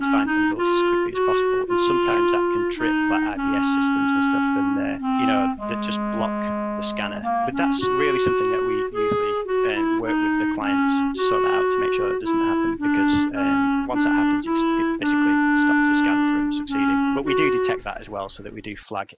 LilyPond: \new Staff \with { instrumentName = "clarinet" } { \time 4/4 \tempo 4 = 108 cis'8 dis'8 f'4 fis'4 f'4~ | f'4 dis'4 cis'2~ | cis'4 c'4 gis2~ | gis4 ais8 cis'8 fis'2 |
gis'4 fis'8 e'8 dis'4 cis'4 | fis'2 e'4 d'4 | cis'4 d'4 e'4 d'4~ | d'2 cis'4 fis'4 | }